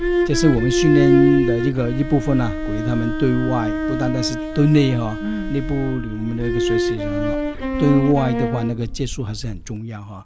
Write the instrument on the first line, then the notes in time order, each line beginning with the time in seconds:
viola
0.00 F4
0.29 E4
0.57 F4
1.77 D#4
6.40 F4
6.97 D4
7.59 C4
8.14 A#3